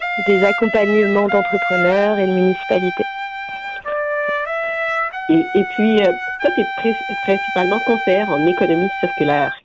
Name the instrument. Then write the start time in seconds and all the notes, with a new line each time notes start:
trumpet
0.00 F5
0.61 E5
1.28 F5
1.92 G5
3.84 D5
4.46 E5
5.12 F#5
6.39 G5